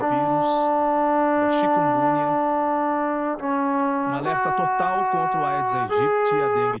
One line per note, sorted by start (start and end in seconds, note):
0.00 3.38 D4
3.38 4.23 C#4
4.24 5.89 F#4
5.89 6.74 G#4